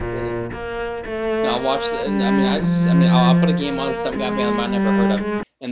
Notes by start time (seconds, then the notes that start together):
0.00 A#2
0.52 A#3
1.05 A3
1.56 A#3
2.05 G3
2.60 F3
3.60 A#3
4.15 G#3
4.65 G3
5.18 G#3